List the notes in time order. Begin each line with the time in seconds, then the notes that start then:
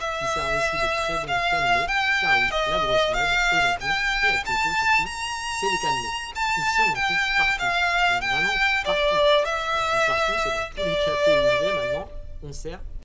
0.00 E5
1.27 F5
1.87 G5
2.51 D#5
3.13 F5
3.80 G5
4.45 A5
5.06 A#5
6.35 A5
6.95 G5
7.58 F5
8.21 G5
8.85 D5
9.45 E5
10.77 D5